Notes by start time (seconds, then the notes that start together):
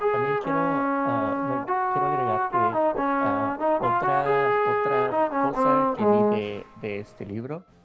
0.00 G#4
0.43 C#4
1.67 F#4
2.52 F4
2.73 D#4
2.96 C#4
3.59 D#4
3.82 F4
4.03 F#4
4.24 G#4
5.11 D#4
5.31 C#4
5.54 C4
5.98 G#3